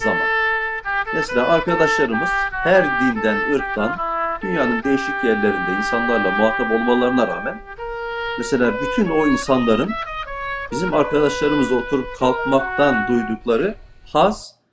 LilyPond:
\new Staff \with { instrumentName = "oboe" } { \time 4/4 \tempo 4 = 143 a'2 g'8 a'8 b'4 | a'4 g'4 fis'8 g'4 a'8~ | a'8 g'8 f'8 e'4 a'4 g'8~ | g'1~ |
g'2~ g'8 ais'4.~ | ais'8 b'4 cis''4 dis''4 e''8 | dis''8 cis''4 ais'8 b'2~ | b'4 ais'4 fis'2 | }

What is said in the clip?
zaman mesela arkadaşlarımız her dinden, ırktan dünyanın değişik yerlerinde insanlarla muhatap olmalarına rağmen mesela bütün o insanların bizim arkadaşlarımızla oturup kalkmaktan duydukları haz